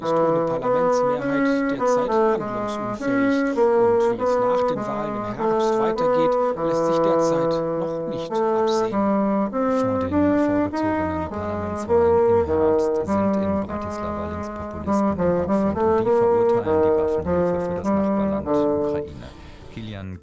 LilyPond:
\new Staff \with { instrumentName = "bassoon" } { \time 4/4 \tempo 4 = 101 e4 b4 cis'4 b8 a8 | gis4 cis'4 ais4 b4 | gis4 a4 b4 e4~ | e2 a4 g4 |
c'4 d'4 dis'4 gis4 | ais4 dis4 g4 gis4~ | gis4 g8 f8 g8 a8 ais4 | dis4 f4 g4 d4 | }